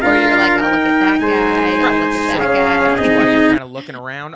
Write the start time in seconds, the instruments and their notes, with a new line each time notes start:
0.00 tuba D4, cello F4, trumpet A#4 F5
0.59 cello D#4, tuba D#4, trumpet G5
1.19 tuba G#3, trumpet C5 G#5
2.37 tuba C#4, cello C#4, trumpet G#4 F5
2.97 tuba C4, cello D#4, trumpet D#5